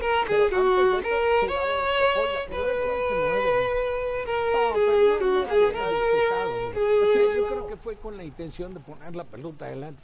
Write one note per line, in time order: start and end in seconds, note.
0.00 0.25 A#4
0.27 0.51 G#4
0.51 1.01 F#4
1.03 1.47 A#4
1.47 2.47 C#5
2.51 4.25 B4
4.25 4.74 A#4
4.74 5.20 G#4
5.20 5.45 F#4
5.49 5.73 G#4
5.73 6.72 A#4
6.72 7.71 G#4